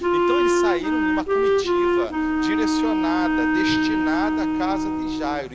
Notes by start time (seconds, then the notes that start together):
0.00 F4
0.80 D#4
1.26 G4
1.64 F4
2.09 D#4